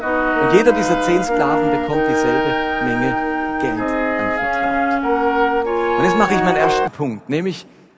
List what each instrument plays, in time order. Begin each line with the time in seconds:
0.00 bassoon B3, clarinet D#4, oboe F#4, flute D#5
0.33 bassoon A#3
0.64 bassoon G#3, oboe B4, flute F5
1.25 bassoon A#3, clarinet D4, oboe A#4
1.90 bassoon D#3, clarinet D#4, flute G5
3.75 bassoon C4, oboe G#4, flute D#5
4.37 clarinet C#4, bassoon C#4, flute F5
5.01 bassoon A#3, oboe A#4, flute F#5
5.64 clarinet F4, oboe C#5, flute G#5
6.24 bassoon D#4, clarinet F#4, flute F#5
6.56 bassoon D#3, oboe C5